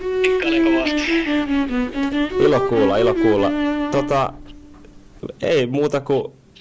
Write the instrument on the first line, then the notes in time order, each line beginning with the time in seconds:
viola
0.00 F#4
0.43 E4
0.84 D4
1.07 E4
1.25 D4
1.47 C#4
1.69 B3
1.93 C#4
2.12 D4
2.30 F#4
2.51 G4
2.73 C#4
2.95 F#4
3.15 E4
3.36 D4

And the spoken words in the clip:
tikkailen kovasti. Ilo kuulla, ilo kuulla. Tota, ei muuta kuin